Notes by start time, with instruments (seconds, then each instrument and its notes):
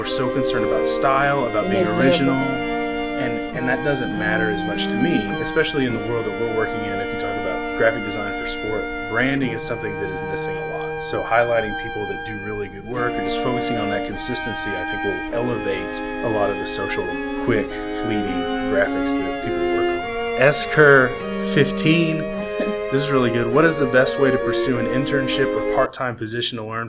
0.00 double bass C4, viola D#4 G4, violin C5
0.62 double bass A#3
1.18 double bass G#3, viola C5, violin F5
1.78 double bass F3
2.36 double bass A#3, viola D4 A#4
3.53 double bass D#3, viola D#4, violin G5
4.13 double bass F3
4.70 double bass G3
5.31 double bass D#3
5.86 double bass A#3, viola D4, violin F5
9.41 double bass D#3, viola D#4, violin G5
12.94 double bass A#3, viola D4, violin F5
14.11 double bass D#4, viola D#4, violin G5
15.31 double bass C4, viola G#4, violin G#5
17.09 viola C#4
17.69 viola D#4, violin F#5
18.26 double bass G#3, viola C4
18.84 viola C#4, double bass C#4, violin F5
19.43 double bass C4, viola F4
20.01 double bass A#3, viola A#4 C#5
20.60 double bass G#3
21.19 double bass G3, violin D#5
22.36 double bass G#3, viola G#4 C5
23.54 double bass A#3, viola A#4, violin C#5
24.15 viola G4
24.42 viola F4
24.71 double bass C4, viola D#4, violin C5
25.31 viola G#4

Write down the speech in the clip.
are so concerned about style, about It being original. And, and that doesn't matter as much to me, especially in the world that we're working in. If you talk about graphic design for sport, branding is something that is missing a lot. So, highlighting people that do really good work or just focusing on that consistency, I think will elevate a lot of the social, quick, fleeting graphics that people work on. Esker 15. this is really good. What is the best way to pursue an internship or part time position to learn